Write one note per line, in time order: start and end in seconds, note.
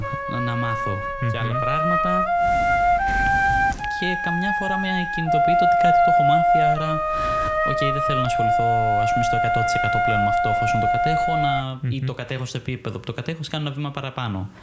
0.01 1.51 C#5
1.51 2.25 D#5
2.25 2.98 F5
2.98 3.73 G5
3.77 5.26 G#5
5.26 6.75 F5
6.75 8.24 D#5
8.24 11.61 F5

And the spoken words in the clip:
να, να μάθω και άλλα πράγματα. Και καμιά φορά με κινητοποιεί το ότι κάτι το έχω μάθει, άρα, οκ, δεν θέλω να ασχοληθώ ας πούμε, στο 100% πλέον με αυτό, εφόσον το κατέχω, να, ή το κατέχω στο επίπεδο που το κατέχω, ας κάνω ένα βήμα παραπάνω.